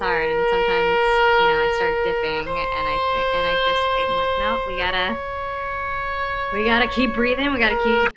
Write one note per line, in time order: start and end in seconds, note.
0.00 2.43 A#4
2.45 4.86 C5
4.86 7.68 C#5
7.68 8.09 A#4